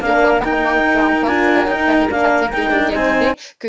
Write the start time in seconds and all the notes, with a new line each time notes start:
0.00 A#3 D4 A#4 F5
0.41 D#4 G5
1.26 D4 F4 G#5
1.67 D#4 G5
2.08 A#3 D4 F5
2.50 D#4 G5
2.70 D4
2.93 C4 C5 G#5